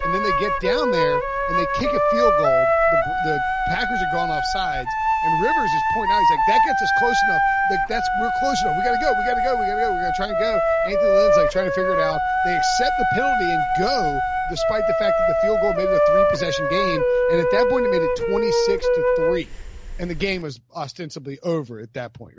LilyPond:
\new Staff \with { instrumentName = "flute" } { \time 4/4 \tempo 4 = 99 cis''4 b'4 cis''4 d''4 | e''4 fis''2. | a''2 ais''8 a''8 g''4~ | g''4 fis''2.~ |
fis''4 e''4 d''4 cis''4 | fis''1 | e''2 d''4 cis''4 | b'2 ais'4 b'4 | }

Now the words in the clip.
And then they get down there and they kick a field goal. The, the Packers are gone off sides and Rivers is pointing out, he's like, that gets us close enough. Like, that's, we're close enough. We gotta go. We gotta go. We gotta go. We gotta try and go. Anthony Lynn's like trying to figure it out. They accept the penalty and go despite the fact that the field goal made it a three possession game. And at that point it made it 26 to three and the game was ostensibly over at that point.